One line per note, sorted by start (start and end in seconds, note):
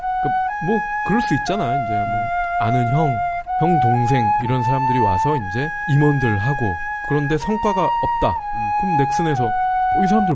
0.00 0.48 F#5
0.48 1.46 G#5
1.46 3.42 F5
3.45 3.93 F#5
3.93 4.42 G#5
4.43 5.39 A5
5.39 7.36 G#5
7.39 8.37 A#5
8.37 9.34 G#5
9.34 10.31 F#5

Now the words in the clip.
그뭐 그럴 수 있잖아. 이제 뭐 아는 형, 형 동생 이런 사람들이 와서 이제 임원들 하고 그런데 성과가 없다. 음. 그럼 넥슨에서 어, 이 사람들